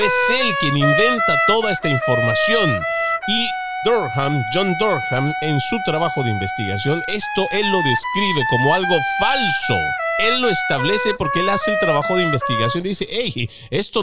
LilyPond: \new Staff \with { instrumentName = "trumpet" } { \time 4/4 \tempo 4 = 150 b'4 cis''4 dis''4 e''4 | fis''8 e''8 dis''2 e''4 | fis''1~ | fis''1~ |
fis''2 gis''4 a''4 | b''4 a''4 g''2 | fis''4 e''4 fis''4 b'4 | cis''4 dis''4 e''4 cis''4 | }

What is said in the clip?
es él quien inventa toda esta información. Y Durham, John Durham, en su trabajo de investigación, esto él lo describe como algo falso. Él lo establece porque él hace el trabajo de investigación. Dice, hey, esto